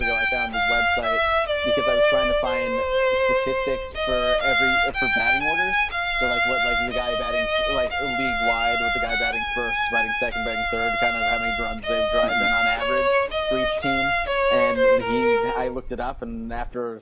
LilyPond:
\new Staff \with { instrumentName = "violin" } { \time 4/4 \tempo 4 = 122 g''4 f''4 e''4 d''4~ | d''4 c''2. | dis''4 f''4 g''4 gis''4 | f''2 dis''2 |
f''2~ f''8 fis''8 gis''4~ | gis''4 f''2. | dis''4 f''4 cis''4 dis''4 | f''4 cis''4 c''8 ais'4. | }